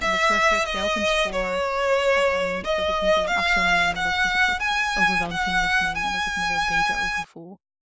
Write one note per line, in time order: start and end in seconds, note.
0.01 0.65 E5
0.65 1.31 D#5
1.32 2.63 C#5
2.64 3.27 D#5
3.27 3.93 F5
3.95 4.59 F#5
4.59 5.25 G#5
5.30 5.95 F#5
5.95 7.24 G#5